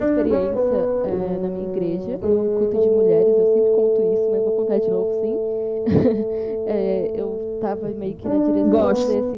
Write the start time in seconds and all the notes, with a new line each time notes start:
0.00 D4
0.30 C#4
0.55 B3
1.11 F#3
2.22 G#3
2.73 A3
8.24 D4
8.80 B3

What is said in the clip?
experiência é, na minha igreja, no culto de mulheres. Eu sempre conto isso, mas vou contar de novo, sim. é, eu estava meio que na direção Gosto. desse